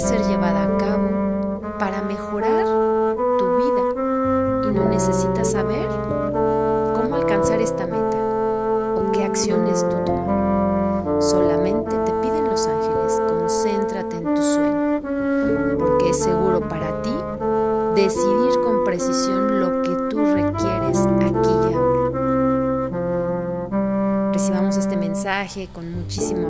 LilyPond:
\new Staff \with { instrumentName = "bassoon" } { \time 4/4 \tempo 4 = 76 g2 gis4 a4 | b4 c'4 fis4 gis4 | a4 e4 a2 | f4 g4 d4 a4~ |
a2 d'4 cis'4 | b8 a8 gis4 a4 b4 | c'4. d'8 e'8 g8 a8 b8 | c'4 f4 g2 | }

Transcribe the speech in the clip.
ser llevada a cabo para mejorar tu vida y no necesitas saber cómo alcanzar esta meta o qué acciones tú tomar. Solamente te piden los ángeles, concéntrate en tu sueño, porque es seguro para ti decidir con precisión lo que tú requieres aquí y ahora. Recibamos este mensaje con muchísimo